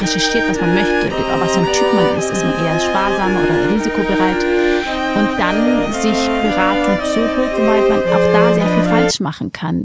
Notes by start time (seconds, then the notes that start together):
0.00 D#4 A#4 G5
0.54 D4 F4 G#5
1.10 C4 G4 D#5 A#5
1.65 B3 D5
2.15 C4 D#5 G#5
2.69 F4
2.96 G4
3.22 D4 F4 A#4
3.78 D#4 G5
4.29 D4 F4
4.84 C4 D#4 D#5
5.36 A#3 D4
5.89 A3 C4 F5
6.43 B3 D4 D5
6.97 C4 D#4 D#5
7.51 G4 C5
8.04 F3 G#4 D5
8.58 D4 B4 D#5
8.85 A4 F5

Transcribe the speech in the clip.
recherchiert, was man möchte, was für ein Typ man ist. Ist man mhm. eher sparsamer oder risikobereit? Und dann sich Beratung zuholt, wobei man auch da sehr viel falsch machen kann.